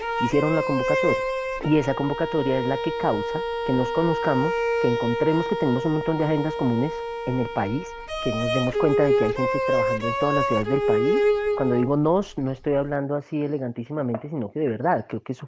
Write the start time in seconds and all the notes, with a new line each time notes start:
0.00 A#4
0.32 C5
1.62 A#4
8.07 D#5
8.72 G#4
9.35 C5
10.00 C#5
10.64 G#4